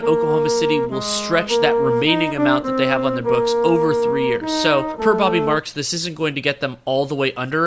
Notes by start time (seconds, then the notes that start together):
0.00 A#3
0.90 G#3
1.47 A#3
2.05 D#4
2.36 D4
2.62 C4
3.23 A#3
4.40 D#4
4.97 A3